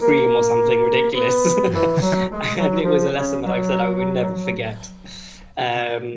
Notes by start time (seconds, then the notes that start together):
0.00 A#3
1.13 B3
1.72 E3
2.00 F#3
2.30 G#3
2.57 F#3
2.82 F3
3.13 C#3
3.45 F#3